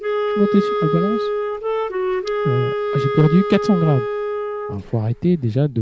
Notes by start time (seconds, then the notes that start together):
0.00 G#4
1.60 A4
1.89 F#4
2.22 G#4